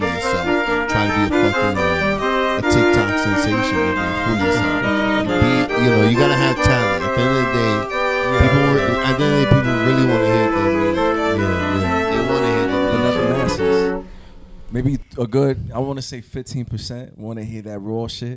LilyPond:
<<
  \new Staff \with { instrumentName = "violin" } { \time 4/4 \tempo 4 = 137 f''2 g''4 f''4 | g''4 dis''4 f''4 g''4~ | g''4 f''2 dis''4 | f''4 g''4 a''4 g''8 f''8 |
e''2 g''4 f''4 | e''4 d''4 e''4 c''4 | b'4 c''8 d''8 e''2~ | e''4 d''4. cis''16 b'16 a'4 | }
  \new Staff \with { instrumentName = "trumpet" } { \time 4/4 d''8 c''8 ais'4. a'8 b'8 c''8 | d''4 c''4 ais'2 | c''2 ais'2 | gis'4 g'4 c''4 d''4 |
c''2 d''2~ | d''8 c''8 b'2~ b'8 a'8~ | a'8 gis'8 a'4 b'4 a'8. g'16 | fis'2 gis'4 fis'4 | }
  \new Staff \with { instrumentName = "viola" } { \time 4/4 ais'4 f'8 d'8 dis'4 f'8 gis'8 | g'2 f'4 dis'4~ | dis'2 d'4 dis'4 | d'4 ais4 f'8 e'8 d'8 g'8~ |
g'1~ | g'2 e'2~ | e'2~ e'8 d'8 c'8 cis'8~ | cis'4. b4 cis'16 d'16 cis'4 | }
  \new Staff \with { instrumentName = "bassoon" } { \time 4/4 ais8 c'8 d'8 ais8 dis'4 d'8 c'8 | b8 g8 c'4 d'4 dis'8 d'8 | c'8 ais8 gis4 ais8 gis8 g4 | f4 dis4 b,4 b4 |
c'2 b2 | c'4 g4 gis4 a4 | e4 a4 gis4 a4 | ais4 b4 f4 fis4 | }
>>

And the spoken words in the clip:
of yourself and try to be a fucking, uh, a TikTok sensation making a fool of yourself. you be, you know, you got to have talent. At the end of the day, Yeah, people, yeah. at the end of the day, people really want to hear good music. Yeah, yeah. They want to hear good music. but not the masses. Maybe a good, I want to say fifteen percent want to hear that raw shit,